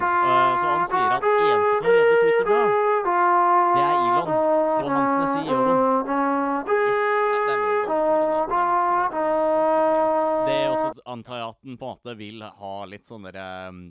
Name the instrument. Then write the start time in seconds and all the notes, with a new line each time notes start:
trombone
0.00 F4
0.90 F#4
1.21 G#4
1.83 A#4
2.45 G#4
3.04 F4
4.25 D#4
4.85 C#4
5.47 C4
6.05 C#4
6.67 G#4
7.87 D#4
8.50 F4
9.11 D#4